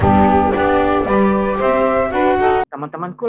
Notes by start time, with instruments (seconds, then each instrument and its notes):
0.00 double bass G3, viola B3, saxophone D4, flute G4
0.51 double bass B3, viola D4, saxophone G4, flute D5
1.05 double bass G3, viola G4, saxophone B4
1.58 double bass C4, saxophone C5, flute E5
2.10 double bass D4, viola F#4, saxophone B4, flute F#5
2.39 double bass D#4, saxophone A4